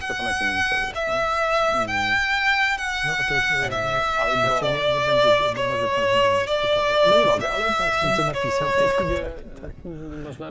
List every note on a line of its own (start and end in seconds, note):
0.00 0.92 F#5
0.94 1.87 E5
1.87 2.77 G5
2.77 3.70 F#5
3.70 4.62 E5
4.62 5.54 D5
5.56 6.47 C#5
6.47 7.39 D5
7.40 8.32 E5
8.33 9.25 C#5